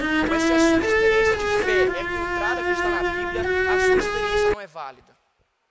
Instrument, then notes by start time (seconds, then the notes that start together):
cello
0.00 D#4
0.27 E4
0.81 A4
1.34 G#4
1.62 F#4
1.87 F4
3.44 F#4
3.99 G#4